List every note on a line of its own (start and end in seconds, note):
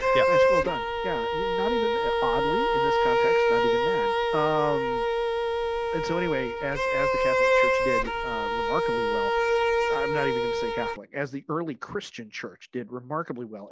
0.00 0.65 C5
0.66 6.75 A#4
6.75 8.04 C5
8.06 10.96 A#4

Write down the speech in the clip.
Yeah. Nice. Well done. Yeah. Not even oddly in this context, not even mad. Um, and so anyway, as as the Catholic Church did uh, remarkably well, I'm not even going to say Catholic, as the early Christian Church did remarkably well